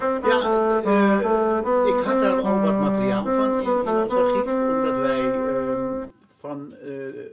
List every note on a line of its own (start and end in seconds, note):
0.00 0.20 C4
0.22 0.42 B3
0.42 0.82 A3
0.84 1.22 G3
1.22 1.63 A3
1.63 2.04 B3
2.05 2.43 C4
2.43 3.24 G3
3.24 3.64 C4
3.64 3.84 B3
3.85 4.05 A3
4.09 4.44 B3
4.44 6.06 C4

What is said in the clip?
Ja, eh, ik had daar al wat materiaal van in, in ons archief. Omdat wij ehm, van eh,